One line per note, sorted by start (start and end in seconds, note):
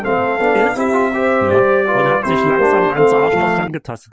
0.00 0.39 A3
0.00 0.39 C4
0.00 0.73 A4
0.00 0.77 F5
0.39 0.75 B3
0.39 0.75 D4
0.75 1.48 C4
0.75 0.93 E4
0.75 1.12 G4
0.75 1.50 E5
0.93 1.11 F4
1.13 1.86 G4
1.13 1.86 C5
1.50 2.23 G3
1.50 2.22 D5
1.86 2.22 F4
1.86 2.23 B4
2.22 2.57 C4
2.22 2.59 E4
2.22 2.94 G4
2.22 2.95 C5
2.57 2.93 A#3
2.57 2.95 D4
2.94 3.30 A3
2.94 3.31 C4
2.94 3.68 A4
2.94 3.68 F5
3.32 3.68 F3
3.32 3.68 A3